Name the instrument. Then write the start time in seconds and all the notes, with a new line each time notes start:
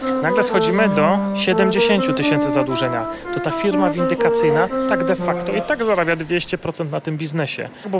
bassoon
0.00 C4
0.24 B3
0.48 A3
0.72 G3
1.49 A3
1.74 A#3
1.95 C4
2.19 D4
2.68 E4
3.23 F4
3.47 E4
3.69 D4
3.97 C4
4.16 A#3
4.69 C4
5.17 F3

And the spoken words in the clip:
nagle schodzimy do 70 tysięcy zadłużenia. To ta firma windykacyjna tak de facto i tak zarabia 200% na tym biznesie, bo